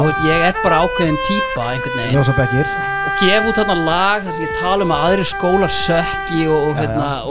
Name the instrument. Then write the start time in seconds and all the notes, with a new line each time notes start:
oboe
0.01 G4
0.53 A4
0.80 B4
1.05 C5
1.59 B4
2.13 G4
4.25 A4
4.78 B4
5.30 G4